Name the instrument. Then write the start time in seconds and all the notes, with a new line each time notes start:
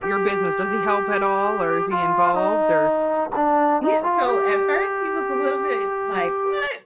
trombone
0.02 G4
1.90 F4
2.35 D#4
3.35 D4
3.82 D#4
4.03 F4
4.26 G4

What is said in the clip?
your business? Does he help at all or is he involved or? Yeah. So at first he was a little bit like, what?